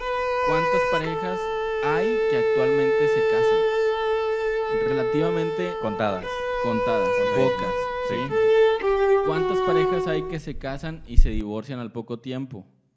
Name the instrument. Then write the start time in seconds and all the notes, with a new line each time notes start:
violin
0.00 B4
1.04 A4
6.22 B4
8.28 A4
8.82 G4
9.32 F#4